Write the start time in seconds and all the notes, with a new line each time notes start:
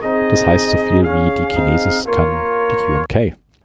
0.00 C4 D#4 G#4 D#5
1.03 C#4 F5
1.54 C4 D#4
2.05 A#3 F4 A#4 C#5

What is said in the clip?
Das heißt so viel wie die Kinesis kann die QMK.